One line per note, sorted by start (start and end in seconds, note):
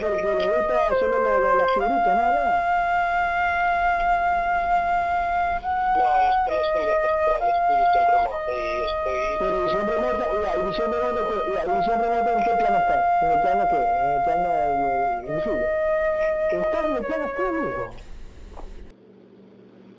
0.00 0.90 D#5
0.90 1.79 C5
1.80 5.60 F5
5.61 6.48 F#5
6.48 7.38 D#5
7.39 8.28 F5
8.29 11.65 D#5
11.65 15.22 F5
15.22 17.01 D#5
17.01 17.90 C#5